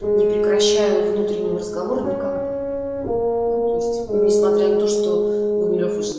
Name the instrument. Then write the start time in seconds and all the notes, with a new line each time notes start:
tuba
0.00 G#3
2.03 C#4
3.06 A#3
4.07 G#3